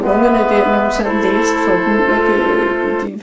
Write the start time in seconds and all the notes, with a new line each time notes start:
0.00 G#3 B3 B4 E5
1.02 A3 E4 A4 C5
2.03 F4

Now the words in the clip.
ungerne der, når hun sad og læste for dem, ikke, øh, de